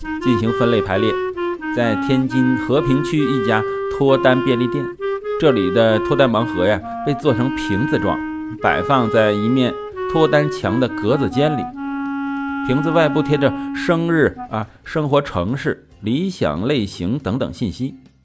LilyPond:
\new Staff \with { instrumentName = "clarinet" } { \time 4/4 \tempo 4 = 133 dis'8 f'8 g'4 fis'4 f'8 dis'8 | cis'4 dis'4 f'4 g'4~ | g'4 f'2 g'8 gis'8 | g'4 f'4 dis'4 ais4 |
dis'2. gis'4~ | gis'2 fis'4. e'8 | dis'8 cis'8 b4 cis'2~ | cis'2.~ cis'8. b16 | }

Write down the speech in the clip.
进行分类排列。在天津和平区一家脱单便利店，这里的脱单盲盒呀被做成瓶子状，摆放在一面脱单墙的格子间里。瓶子外部贴着生日啊、生活城市、理想类型等等信息，